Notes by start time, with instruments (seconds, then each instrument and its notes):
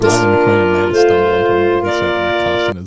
0.00 tuba A#3, saxophone D4, clarinet F4 A#4
0.91 tuba A3, saxophone F4, clarinet C5
1.81 tuba A#3, clarinet A#4 D5